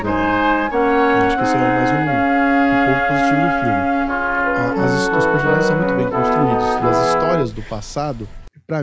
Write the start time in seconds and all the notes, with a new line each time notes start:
0.00 G#3 D#4 C5
0.07 G#5
0.70 A#3 C#4 C#5 F#5
1.35 C4 D#4 G#4
2.05 C#4 F5
4.05 C#3 F4 C#5
4.44 B4
4.72 F#3 A4
4.78 F#4
5.10 E3
5.41 D#3 F#3 B4
5.77 C#3
6.09 B2 B3 E4 A4
6.47 D#4
6.79 E3 E4 G#4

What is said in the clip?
dela, né? E acho que isso é um- mais um, um ponto positivo do filme. A- as os personagens são muito bem construídos e as histórias do passado, para